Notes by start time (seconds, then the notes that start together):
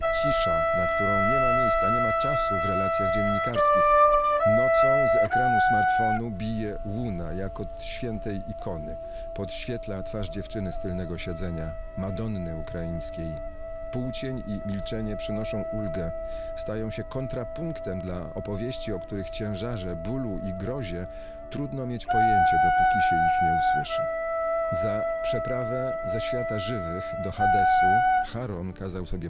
0.01 E5
3.54 D5
4.39 E5
5.29 F#5
6.17 E5
22.07 F#5
23.84 E5
27.36 F#5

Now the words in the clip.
cisza, na którą nie ma miejsca, nie ma czasu w relacjach dziennikarskich. Nocą z ekranu smartfonu bije łuna jak od świętej ikony. Podświetla twarz dziewczyny z tylnego siedzenia, Madonny ukraińskiej. Płcień i milczenie przynoszą ulgę, stają się kontrapunktem dla opowieści, o których ciężarze bólu i grozie trudno mieć pojęcie, dopóki się ich nie usłyszy. Za przeprawę ze świata żywych do Hadesu Charon kazał sobie